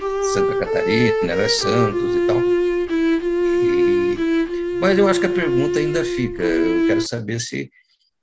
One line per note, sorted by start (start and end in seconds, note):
0.00 0.64 G4
0.65 1.29 A4
1.30 1.60 A#4
1.60 1.91 G4
1.91 2.87 F4
2.89 3.20 E4
3.20 4.16 F4
4.17 4.47 E4
4.47 6.38 F4
6.41 7.05 E4